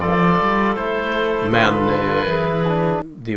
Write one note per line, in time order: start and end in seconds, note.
0.00 0.39 F3
0.00 0.76 F4
0.00 2.27 A4
0.00 0.75 D5
0.41 0.76 G3
0.75 1.50 A3
0.75 1.51 E4
0.75 1.51 C5
1.50 2.25 D3
1.50 2.27 F4
1.50 3.02 B4
2.25 3.01 E3
2.25 2.65 E4
2.25 3.02 G#4
2.67 3.02 D4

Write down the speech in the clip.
ha det. Men eh, det